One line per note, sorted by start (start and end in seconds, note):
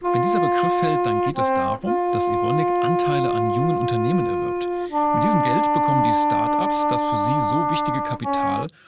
0.01 1.32 F4
1.32 1.77 C4
1.81 4.88 F4
4.88 8.17 D4
8.19 8.65 C#4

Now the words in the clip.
Wenn dieser Begriff fällt, dann geht es darum, dass Evonik Anteile an jungen Unternehmen erwirbt. Mit diesem Geld bekommen die Start-ups das für sie so wichtige Kapital,